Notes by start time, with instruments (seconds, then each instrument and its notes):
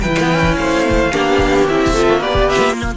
0.00 cello E3, violin B4 G5
0.07 viola E4
0.56 cello A3, violin C5 F5
1.12 cello B3, viola D4, violin G4
1.68 cello C4, viola E4, violin E5
1.93 viola F4, violin A4
2.19 cello B3, viola G4, violin B4 D5
2.49 violin E5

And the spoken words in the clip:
encantas y no